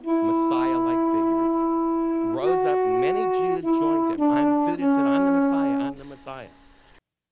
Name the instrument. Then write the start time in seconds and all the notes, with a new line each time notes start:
saxophone
0.00 E4
2.38 F#4
3.59 E4
4.15 D4
4.75 C#4